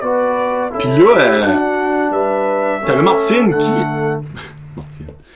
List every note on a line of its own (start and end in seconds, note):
0.00 0.72 B3
0.00 0.70 F#4
0.00 0.71 B4
0.00 0.70 D5
0.70 1.42 C#4
0.70 1.40 E4
0.70 1.06 A4
0.70 1.42 E5
1.10 1.42 G4
1.42 2.10 D4
1.42 2.81 D4
1.42 2.11 F#4
1.42 2.12 F#5
2.10 2.80 G3
2.10 2.81 B4
2.10 3.50 E5
2.81 3.51 A3
2.81 3.51 C#4
2.81 4.21 A4
3.50 4.21 D3
3.50 4.23 A3
3.50 4.20 F#5